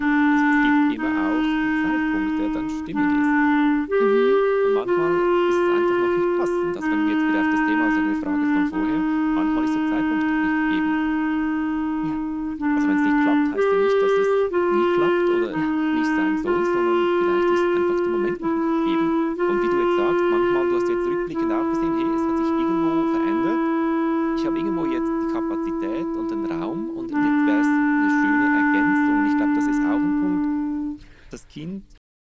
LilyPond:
\new Staff \with { instrumentName = "clarinet" } { \time 4/4 \tempo 4 = 62 d'4 dis'2 d'4 | g'4 f'2 dis'4~ | dis'8 d'8 dis'2.~ | dis'4 d'4 g'4 f'4 |
dis'4 f'2 e'4 | f'2 e'2~ | e'1 | d'1 | }